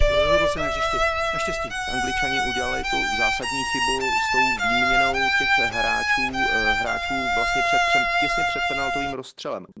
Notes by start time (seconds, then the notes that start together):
0.00 D5
0.57 E5
1.70 F#5
2.83 G5
3.42 A#5
4.00 A5
4.58 F5
5.13 G5
5.72 G#5
6.33 G5
6.85 F5